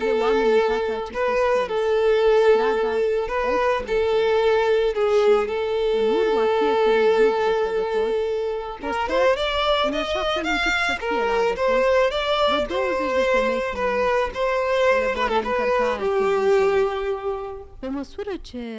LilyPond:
\new Staff \with { instrumentName = "violin" } { \time 4/4 \tempo 4 = 109 a'2 b'4 a'4~ | a'2 b'4 a'4~ | a'4 gis'4 a'2~ | a'1 |
ais'8 c''8 d''4 dis''4 f''4 | ais'4 c''4 d''4 c''4~ | c''4 b'4 c''4. b'16 a'16 | b'4 g'2. | }